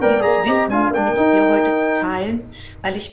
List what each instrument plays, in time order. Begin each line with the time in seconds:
0.00 tuba B3, trombone A#4, horn D5, trumpet G5
0.20 tuba A#3, trombone G#4, trumpet A#5
0.46 tuba C4, trombone G4, horn D#5
0.69 tuba D4, trombone F4, horn F5, trumpet G#5
0.91 tuba A#3, trombone D4, horn A#4, trumpet G5
1.16 trombone D#4, tuba D#4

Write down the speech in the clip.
dieses Wissen mit dir heute zu teilen, weil ich